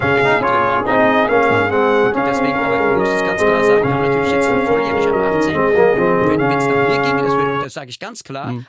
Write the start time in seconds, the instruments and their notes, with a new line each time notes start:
0.00 tuba C#3, trombone C#4, horn G#4, trumpet F5
0.23 trombone D#4
0.39 tuba C#4, trombone F4, trumpet C#5
0.86 tuba C4, trombone D#4, trumpet D#5
1.28 tuba A#3, trombone C#4, trumpet F5
1.69 tuba G#3, trombone C4, trumpet F#5
2.12 trombone C#4, tuba C#4, trumpet F5
2.34 tuba C4
2.54 tuba A#3, horn A#4
2.78 tuba G#3
2.94 tuba F#3, trumpet D#5
3.37 tuba G#3, trombone C4, horn G#4
3.82 tuba C#3, trombone C#4, trumpet F5
4.25 tuba C#4
4.48 tuba C4
4.66 tuba A#3, horn A#4
4.91 tuba G#3
5.12 tuba F#3, trumpet D#5
5.30 tuba D#3
5.52 tuba G#3, trombone C4, horn G#4
5.74 tuba F#3, trombone A#3
5.97 tuba F3, trombone C4
6.21 tuba D#3
6.37 tuba C#3, trombone C#4, trumpet F5
7.24 trumpet C#5